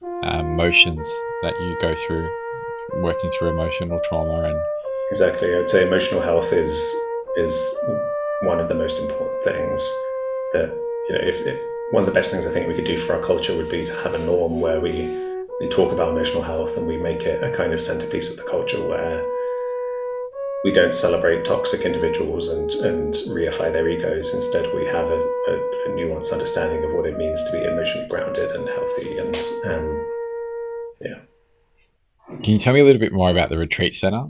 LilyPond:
\new Staff \with { instrumentName = "horn" } { \time 4/4 \tempo 4 = 62 f'4 ais'2 c''4 | d''4 c''4. ais'4 c''8 | d''4 c''2 ais'4~ | ais'2. fis'4 |
b'4 ais'2 b'4~ | b'4 cis''4 b'8 ais'8 gis'4 | ais'4 b'2 ais'4 | dis''4 cis''8 b'8 ais'2 | }